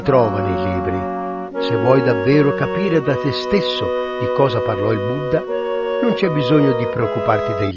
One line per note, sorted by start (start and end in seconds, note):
0.00 1.50 F#3
0.00 1.51 A#3
0.00 1.53 C#4
0.00 1.53 F#4
1.51 2.28 A#3
1.51 2.26 C#4
1.51 2.28 F#4
1.51 3.01 C#5
2.27 3.04 F#3
2.27 6.96 F#4
2.27 3.04 A#4
3.01 5.46 B3
3.01 5.47 B4
3.01 5.45 D#5
5.46 6.20 A#3
5.46 6.20 C#5
5.46 6.21 C#5
6.20 6.57 B3
6.20 7.70 B4
6.20 6.96 D#5
6.57 6.93 A#3
6.93 7.68 G#3
6.93 7.71 G#4
7.00 7.71 E5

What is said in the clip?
trova nei libri. Se vuoi davvero capire da te stesso di cosa parlò il Buddha, non c'è bisogno di preoccuparti dei